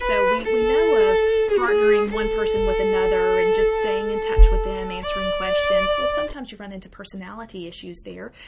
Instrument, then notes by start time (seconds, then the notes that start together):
violin
0.00 B4
0.44 A4
1.49 G#4
1.56 F#4
1.66 G#4
2.10 A4
5.02 D5